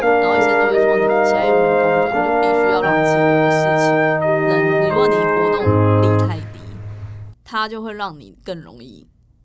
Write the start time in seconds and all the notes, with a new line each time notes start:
0.00 A#3 D4 A#4 F5
0.37 G#3
0.69 G3 D#4 D#5
1.09 F5
1.40 G#3 C5
2.12 A#3 D4 A#4
2.81 D#3 D#4 G5
4.20 G4 D#5
4.90 G#3 G#4 C5
5.59 G#2 C4 D#4 G#4